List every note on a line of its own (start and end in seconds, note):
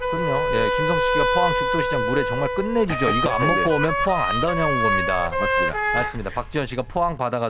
0.00 2.86 B4
2.88 3.28 D#5
3.28 3.69 C#5
3.69 3.87 B4
3.87 4.07 C#5
4.07 4.47 D#5
4.47 5.29 C#5
5.31 5.72 C5
5.73 6.14 G#4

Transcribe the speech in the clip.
그럼요. 예, 김성식 씨가 포항 죽도시장 물회 정말 끝내주죠. 이거 안 먹고 네. 오면 포항 안 다녀온 겁니다. 맞습니다. 맞습니다. 박지현 씨가 포항 바다가